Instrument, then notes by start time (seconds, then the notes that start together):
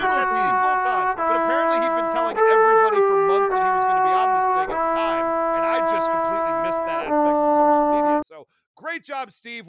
trombone
0.01 F#4
1.17 E4
2.36 A4
2.93 G4
3.50 F#4
4.70 E4
7.06 D4